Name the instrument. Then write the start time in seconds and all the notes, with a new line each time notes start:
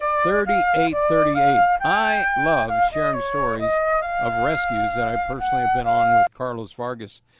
flute
0.00 D5
0.45 F5
0.91 D5
1.34 F5
1.79 G5
2.68 F5
2.91 D#5
3.13 C#5
3.59 D#5
4.01 F5
5.37 F#5
5.84 F5